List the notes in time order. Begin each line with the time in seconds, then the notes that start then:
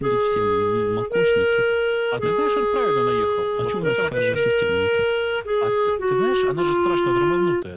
0.01 G#4
1.10 A#4
2.19 G#4
3.82 A#4
4.12 B4
4.34 A#4
5.44 G#4
5.99 F#4
6.55 F4